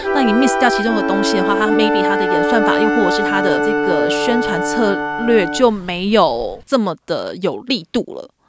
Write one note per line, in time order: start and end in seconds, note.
0.00 0.84 E4
0.00 0.80 G4
0.00 0.83 B4
0.00 1.63 G5
0.83 1.63 C#4
0.83 1.63 E4
0.83 5.63 A4
1.63 3.23 D4
1.63 5.63 D4
1.63 5.63 F#5
3.23 5.63 D3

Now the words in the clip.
那你 miss 掉其中的东西的话，它 maybe 它的演算法又或者是它的这个宣传策略就没有这么的有力度了。